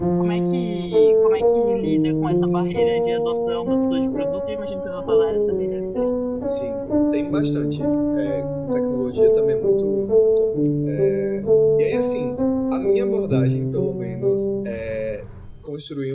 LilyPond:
\new Staff \with { instrumentName = "tuba" } { \time 4/4 \tempo 4 = 131 f2 a4 ais4 | dis4 f4 ais2 | c'4 cis'2 a8 gis8 | fis4 b4 cis'4 d'4 |
d4 d'4 cis'4 b4 | a4 g4 a4 d4 | g4 a4 b4 c'4 | g4 c4 fis4 g4 | }